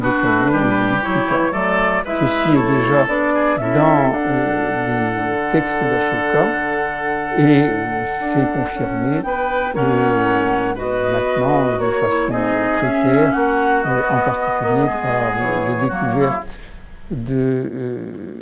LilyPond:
<<
  \new Staff \with { instrumentName = "flute" } { \time 4/4 \tempo 4 = 117 b'2 cis''4 d''4 | e''4 cis''4 d''4 e''4 | fis''1~ | fis''1~ |
fis''2 g''4 fis''4~ | fis''4 dis''2 cis''4 | dis''4 e''4 fis''4 dis''4~ | dis''2 cis''2 | }
  \new Staff \with { instrumentName = "oboe" } { \time 4/4 fis'4 g'2 a'4 | b'4 a'4. gis'8 a'4~ | a'1~ | a'1~ |
a'2 b'4 cis''4~ | cis''4 b'2 cis''4 | gis'2 fis'2~ | fis'4 gis'2 fis'8 e'8 | }
  \new Staff \with { instrumentName = "clarinet" } { \time 4/4 d'2 e'4 a4 | e'2 d'4 e'4 | d'1~ | d'1~ |
d'2. cis'4~ | cis'4 fis'2~ fis'8 e'8 | dis'4 cis'2 b4~ | b2. ais4 | }
  \new Staff \with { instrumentName = "bassoon" } { \time 4/4 b8 a8 g4 fis8 e8 fis4 | gis4 a4 b4 cis'4 | d'2 d2~ | d1 |
d'4 cis'4 b4 ais4~ | ais4 b2 ais4 | c'4 cis'4 ais4 b4~ | b8 ais8 gis4 e4 fis4 | }
>>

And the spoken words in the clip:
des canons est venue plus tard. Ceci est déjà dans euh, les textes d'Ashoka et euh, c'est confirmé maintenant de façon très claire, en particulier par les découvertes de